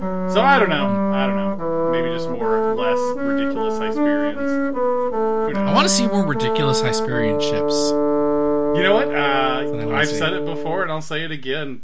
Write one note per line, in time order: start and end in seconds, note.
0.00 0.77 F#3
0.77 1.56 G3
1.57 2.36 E3
2.39 2.75 A3
2.75 3.14 B3
3.14 3.54 C#4
3.54 3.94 A3
3.94 4.33 D4
4.33 4.73 C#4
4.73 5.10 B3
5.10 5.50 A3
5.52 6.31 G3
6.33 7.08 A3
7.08 10.83 D3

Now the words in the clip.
So I don't know. I don't know. Maybe just more less ridiculous Hysperians. Who knows? I want to see more ridiculous Hysperian ships. You know what? Uh, what I've see. said it before, and I'll say it again.